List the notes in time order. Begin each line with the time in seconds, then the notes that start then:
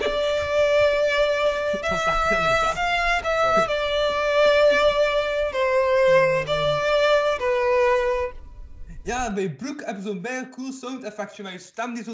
0.00 D5
1.82 E5
2.75 F5
3.23 E5
3.68 D5
5.52 C5
6.46 D5
7.39 B4